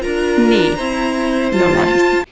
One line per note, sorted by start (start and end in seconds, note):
0.00 0.78 D4
0.00 0.74 F4
0.00 0.75 A#4
0.00 1.49 A#5
0.75 1.52 C4
0.75 1.52 E4
0.75 2.23 C5
1.52 2.24 F4
1.52 2.24 A5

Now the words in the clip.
Niin, ilmeisesti.